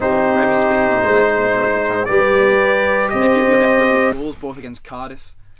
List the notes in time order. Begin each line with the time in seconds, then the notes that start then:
0.00 C4 D#4 G4 C5
1.03 G#3 C5
2.05 G3 G4 B4 D5
3.09 C4 C5 D#5